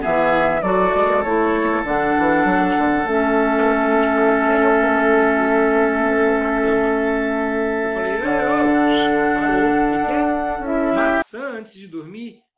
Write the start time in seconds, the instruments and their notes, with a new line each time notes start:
0.00 bassoon E3, clarinet B3, oboe G#4, flute E5
0.62 bassoon F#3, clarinet F#4, oboe A4, flute D5
0.94 bassoon G#3
1.23 bassoon A3, clarinet E4, flute C#5
1.83 bassoon D3, clarinet D4, flute F#5
2.18 bassoon E3
2.44 bassoon F#3
2.78 bassoon D3
3.04 bassoon A3, clarinet C#4, flute E5
8.22 bassoon D3, clarinet D4, flute F#5
10.01 bassoon D4
10.59 bassoon C#4, clarinet E4
10.66 flute E5
10.95 oboe G4